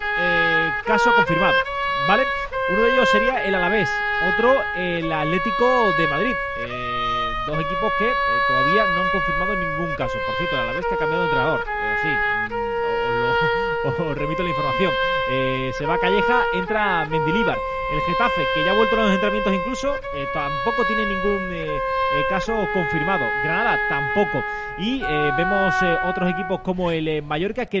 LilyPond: \new Staff \with { instrumentName = "oboe" } { \time 4/4 \tempo 4 = 72 gis'4 ais'8 c''8 cis''4 c''4 | gis'2 cis''2 | dis''4 cis''2. | c''4 ais'4 gis'4 ais'4~ |
ais'4 c''2 ais'4 | gis'8 ais'8 c''2. | cis''2 c''4 gis'4~ | gis'2 fis'2 | }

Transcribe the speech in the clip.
eh, caso confirmado, ¿vale? Uno de ellos sería el Alavés, otro, el Atlético de Madrid. Eh, dos equipos que eh, todavía no han confirmado ningún caso. Por cierto, a la vez que ha cambiado de entrenador. así, mm, os, lo, remito la información. Eh, se va Calleja, entra Mendilíbar. El Getafe, que ya ha vuelto a los entrenamientos incluso, tampoco tiene ningún caso confirmado. Granada, tampoco. Y vemos otros equipos como el Mallorca, que